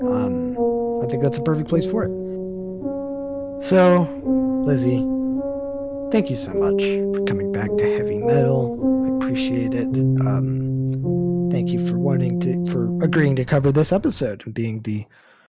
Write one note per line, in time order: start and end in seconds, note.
0.00 0.55 B3
0.55 1.68 A#3
1.71 2.81 F#3
2.81 4.22 C#4
4.25 5.35 C4
5.35 6.48 C#4
6.52 7.65 G3
7.66 8.21 G#3
8.21 8.78 A#3
8.80 9.91 C4
9.91 11.03 C3
11.03 13.30 F3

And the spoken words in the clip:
Um, I think that's a perfect place for it. So, Lizzy, thank you so much for coming back to Heavy Meddle. I appreciate it. Um, thank you for wanting to for agreeing to cover this episode and being the